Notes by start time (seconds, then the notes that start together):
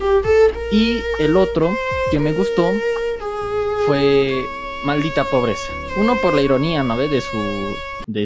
0.00 G4
0.24 A4
0.54 A#4
1.62 C5
2.18 A#4
3.20 G#4
4.29 C#5
5.89 C5
6.42 C#5